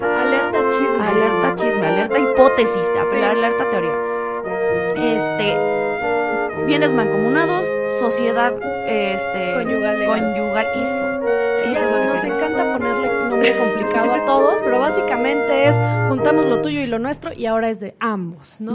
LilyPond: <<
  \new Staff \with { instrumentName = "trumpet" } { \time 4/4 \tempo 4 = 115 ais'4 c''4 d''4 dis''8 g''8 | f''8 dis''8 d''2.~ | d''8 dis''4 fis''4 f''4.~ | f''8 dis''2.~ dis''8~ |
dis''8 f''2 dis''4 f''8~ | f''4. fis''4 gis''4 fis''8~ | fis''8 f''4 dis''4 c''4 d''8 | dis''8 f''2~ f''8 dis''4 | }
  \new Staff \with { instrumentName = "horn" } { \time 4/4 f'4. g'8 a'4 ais'4 | c''4 ais'2.~ | ais'2~ ais'8 b'4 ais'8 | gis'8 g'2 c''4.~ |
c''8 cis''2 dis''4 cis''8~ | cis''2~ cis''8 c''4 ais'8~ | ais'8 gis'4 ais'4 gis'4. | ais'8 c''8 ais'4. gis'8 g'4 | }
  \new Staff \with { instrumentName = "trombone" } { \time 4/4 d'4 c'4 f'4 dis'8 d'8 | c'8 f'2.~ f'8~ | f'8 ais4 dis'2 d'8~ | d'8 ais2 gis'4.~ |
gis'1~ | gis'4. ais'4 dis'4 cis'8 | dis'8 f'8 cis'8 ais8 dis'2~ | dis'2 d'4 ais4 | }
  \new Staff \with { instrumentName = "tuba" } { \time 4/4 ais4 a4 g8 f8 g4 | a4 ais2.~ | ais8 fis8 f8 dis4 gis4 ais8~ | ais8 dis2 gis4.~ |
gis8 cis'2 c'4 cis'8~ | cis'8 c'4 ais4 gis4 ais8 | c'8 cis'8 ais8 g4 gis4 a8 | g8 gis8 ais4 ais,4 dis4 | }
>>